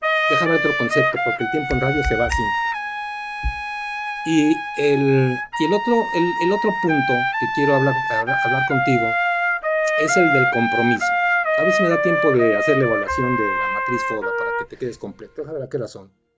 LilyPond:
\new Staff \with { instrumentName = "trumpet" } { \time 4/4 \tempo 4 = 131 dis''4 d''4 dis''8 f''8 fis''4~ | fis''4 ais''4 gis''2~ | gis''1 | ais''2. g''4 |
a''2 g''4 f''4~ | f''4 dis''4 f''4 g''4 | f''4 dis''4 d''4 dis''4 | d''8 c''2~ c''8 ais'4 | }